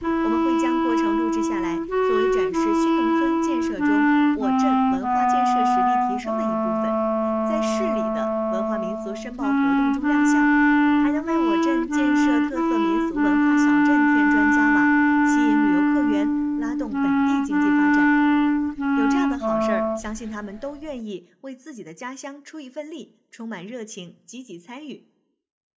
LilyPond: \new Staff \with { instrumentName = "clarinet" } { \time 4/4 \tempo 4 = 96 e'2. fis'4 | e'2 d'4 c'4 | b2 a2~ | a2. cis'4 |
d'2 e'4 d'4 | e'4 d'2.~ | d'2. cis'4 | d'2 cis'4 a4 | }